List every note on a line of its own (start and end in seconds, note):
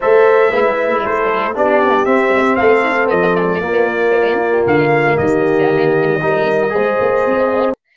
0.00 0.51 A3
0.00 0.53 A4
0.00 0.50 C5
0.00 1.04 E5
0.50 1.03 G#3
0.50 1.54 E4
0.50 1.02 B4
1.04 1.56 A3
1.04 1.55 A4
1.04 1.56 C5
1.54 2.06 B3
1.54 2.05 D4
1.54 2.58 G4
1.54 2.05 D5
2.05 3.60 C4
2.05 2.57 C4
2.05 2.55 E5
2.55 3.11 A3
2.55 3.62 A4
2.55 3.07 F5
3.09 3.60 F3
3.09 3.35 D#5
3.35 4.65 D5
3.60 4.63 A#3
3.60 6.20 A#3
3.60 5.17 F4
4.66 5.18 D3
4.66 5.17 F5
5.17 6.21 D#3
5.17 6.21 G4
5.17 7.74 D#5
6.21 6.73 G3
6.21 6.69 D#4
6.21 6.74 A#4
6.69 6.98 G#3
6.69 7.72 G#4
6.69 7.74 C5
7.00 7.25 A#3
7.25 7.74 C4